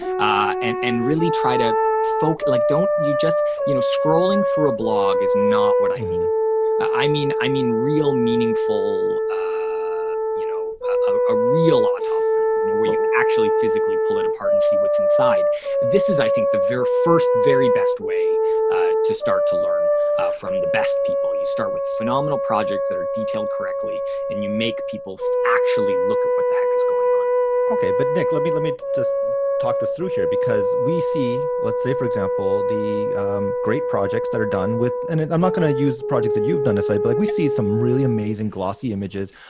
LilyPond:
\new Staff \with { instrumentName = "horn" } { \time 4/4 \tempo 4 = 50 fis'4 a'4 d''4 cis''4 | b'4 a'2.~ | a'4 b'4 a'2 | d''4 cis''4 b'4 a'4 |
d''4 cis''2.~ | cis''4 b'2. | cis''4 b'2.~ | b'4. a'8 gis'2 | }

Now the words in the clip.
uh, and and really try to folk like don't you just you know scrolling through a blog is not what i mm-hmm. mean uh, i mean i mean real meaningful uh you know a, a real autopsy you know where you actually physically pull it apart and see what's inside. This is i think the very first very best way uh, to start to learn uh, from the best people. You start with phenomenal projects that are detailed correctly and you make people actually look at what the heck is going on. Okay but nick let me let me just talk this through here because we see, let's say, for example, the um, great projects that are done with, and I'm not going to use projects that you've done necessarily, but like we see some really amazing glossy images